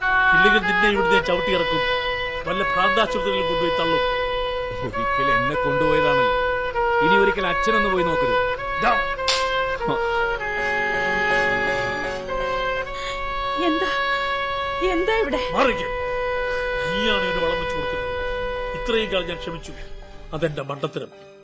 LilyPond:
\new Staff \with { instrumentName = "oboe" } { \time 4/4 \tempo 4 = 98 fis'4 gis'8 ais'8 b'2 | cis''4 b'2. | cis''4 b'2 ais'4 | cis''4 b'4 cis''4 c''4 |
ais'4 gis'2. | c''4 cis''2.~ | cis''4 b'2.~ | b'1 | }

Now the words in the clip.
ഇല്ലെങ്കിൽ നിന്നെ ഇവിടുന്ന് ഞാൻ ചവിട്ടിയിറക്കും. വല്ല ഭ്രാന്താശുപത്രിയിലും കൊണ്ടുപോയി തള്ളും. ഒരിക്കൽ എന്നെ കൊണ്ടുപോയതാണല്ലോ. ഇനി ഒരിക്കൽ അച്ഛനൊന്ന് പോയി നോക്കരുത്? എന്താ? എന്താ ഇവിടെ? മാറിക്ക്. നീയാണ് ഇവന് വളം വെച്ചു കൊടുക്കുന്നത്. ഇത്രയും കാലം ഞാൻ ക്ഷമിച്ചു. അതെന്റെ മണ്ടത്തരം.